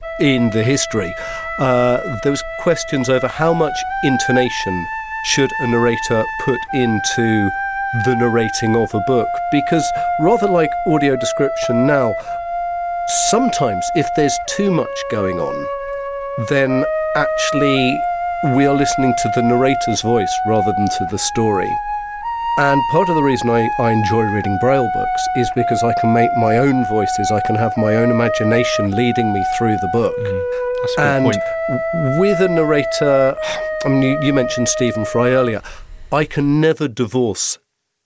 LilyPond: \new Staff \with { instrumentName = "flute" } { \time 4/4 \tempo 4 = 54 e''2. fis''8 g''8 | a''2 g''2 | f''2 e''4 f''4~ | f''4 cis''2 dis''4 |
f''2 fis''4 gis''4 | ais''4 gis''4 fis''4 f''4 | fis''4 dis''4 fis''4 b'4 | e''2 dis''2 | }